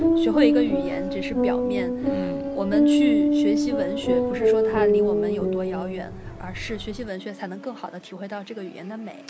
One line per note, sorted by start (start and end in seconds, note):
0.00 0.32 E4
0.32 0.66 D4
0.69 1.34 C#4
1.34 2.02 B3
2.03 2.70 C#4
2.70 3.69 D4
3.69 4.02 C#4
4.06 4.39 B3
4.39 4.73 A3
4.73 5.38 G#3
5.38 6.06 F#3